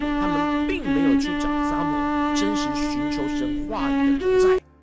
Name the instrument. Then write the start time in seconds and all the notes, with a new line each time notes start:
viola
0.00 D4
0.84 C#4
1.23 D4
3.77 C#4
4.20 F#4